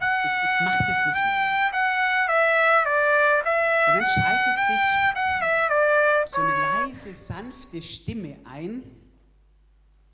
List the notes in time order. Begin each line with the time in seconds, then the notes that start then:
0.00 F#5
1.14 G5
1.72 F#5
2.28 E5
2.85 D5
3.45 E5
4.00 F#5
4.56 G5
5.15 F#5
5.41 E5
5.69 D5
6.32 C#5